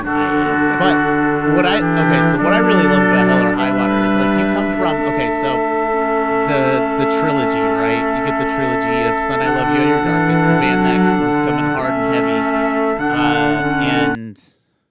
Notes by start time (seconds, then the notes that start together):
0.00 D3 D4 F#4
0.07 A4
1.78 E3 G4
2.37 F#3 A4 D5
3.54 G3 B4 E5
4.75 A3 A4
5.92 C#4
9.41 D3 D4 F#5
10.04 E3
10.62 F#3
11.19 D3
11.79 A3 C#4 E5
12.97 D3 D4 F#5
13.57 C#4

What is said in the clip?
I am. but what I okay, so what I really love about Hell or High Water is like you come from okay, so the the trilogy, right? You get the trilogy of Son I Love You at Your Darkest, a band that was coming hard and heavy, uh, and